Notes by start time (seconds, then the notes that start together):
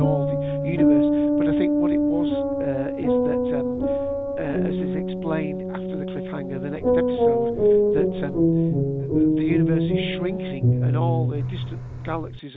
0.00 C#4
0.77 D4
2.28 C#4
3.03 B3
3.80 C#4
4.53 F#3
6.83 B3
7.18 A#3
7.57 G#3
7.96 F#3
8.34 E3
8.70 C#3
9.11 D#3
9.50 E3
9.88 F#3
10.61 B2